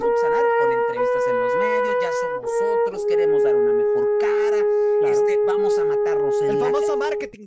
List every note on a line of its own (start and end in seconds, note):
0.00 0.96 A#4
0.96 2.42 B4
2.43 2.92 A#4
2.93 7.32 G#4